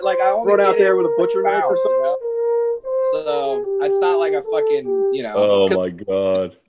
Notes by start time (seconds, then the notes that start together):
0.00 C5
0.41 A#4
1.60 C5
2.21 A#4
2.83 C5
3.24 A#4
3.43 G#4
3.63 G4
4.44 A4
4.84 G4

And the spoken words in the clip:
Like, I only Run out there with a butcher knife or something. You know? So it's not like I fucking, you know. Oh my god.